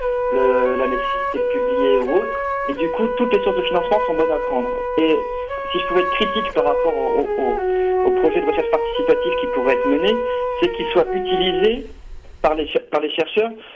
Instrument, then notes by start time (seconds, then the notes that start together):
flute
0.00 B4
0.65 C#5
1.35 B4
2.06 C#5
2.75 B4
5.48 C#5
6.54 B4
6.87 A#4
7.24 G#4
7.57 F#4
8.26 G#4
8.59 A#4
8.93 B4
10.65 A#4
11.03 F#4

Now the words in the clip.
la nécessité de publier ou autre. Et du coup, toutes les sources de financement sont bonnes à prendre. Et si je pouvais être critique par rapport au, au, au projet de recherche participative qui pourrait être mené, c'est qu'il soit utilisé par les, par les chercheurs